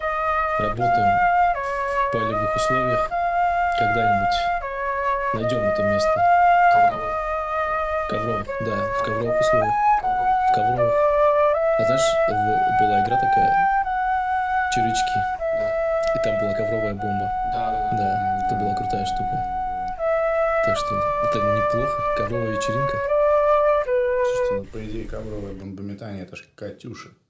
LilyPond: \new Staff \with { instrumentName = "flute" } { \time 4/4 \tempo 4 = 78 dis''4 f''4 cis''4 dis''4 | f''2 cis''4 dis''4 | f''4 dis''2 cis''4 | dis''8 gis''8 fis''4 d''4 e''4 |
fis''4 g''4 fis''2 | e''2 fis''2~ | fis''2 e''4 d''4~ | d''4 cis''4 d''4 b'4 | }